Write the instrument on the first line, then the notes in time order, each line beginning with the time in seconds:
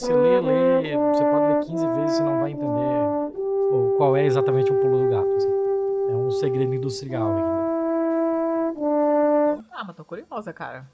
horn
0.02 B3
0.42 C4
0.84 D4
1.67 E4
2.51 D4
3.34 G4
7.08 E4
8.75 D4